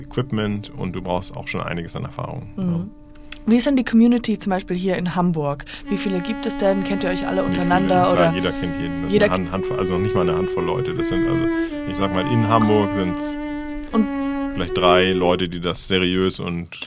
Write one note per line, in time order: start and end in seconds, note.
0.00 5.85 D4
5.85 9.51 C#4
9.53 10.97 F#4
10.97 11.69 E4
11.69 13.89 D4
13.91 14.64 C#4
14.67 15.40 F#4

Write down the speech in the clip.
Equipment und du brauchst auch schon einiges an Erfahrung. Mhm. Wie ist denn die Community zum Beispiel hier in Hamburg? Wie viele gibt es denn? Kennt ihr euch alle untereinander? viele. Klar, oder? jeder kennt jeden. Das Jeder ist eine Hand, Handvoll, also noch nicht mal eine Handvoll Leute. Das sind also, ich sag mal, in Hamburg sind es Und, vielleicht drei Leute, die das seriös und